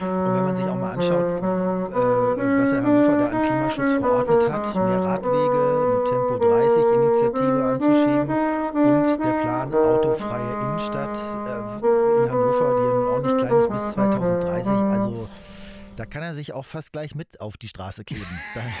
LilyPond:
\new Staff \with { instrumentName = "bassoon" } { \time 4/4 \tempo 4 = 127 fis2 f4 fis4 | b4 cis'4 d'4 dis'4 | cis'8 b8 ais8 gis8 fis4 b4~ | b4. ais2 c'8~ |
c'8 d'4 dis'4 d'4 dis'8~ | dis'8 dis4 gis2~ gis8~ | gis4 ais4 b2 | c'8 ais8 gis8 g8 f4 g4 | }